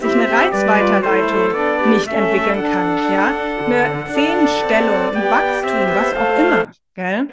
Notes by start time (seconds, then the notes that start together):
0.00 C4 E4 G4 E5
0.13 F4
0.24 G4 C5
0.51 G3 B4 D5
0.75 F4
1.02 A3 E4 A4 C5
1.51 B3 D4 D5
1.80 G4
2.04 A3 C#4 A4 E5
2.54 D4 F#5
3.60 D3
4.07 D4 A4 D5
4.62 C4
5.13 B3 G4 G5
5.62 C4 C5 E5
5.88 B3
6.13 A3 A4 F5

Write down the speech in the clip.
sich eine Reizweiterleitung nicht entwickeln kann, ja, eine Zehenstellung, ein Wachstum, was auch immer, gell?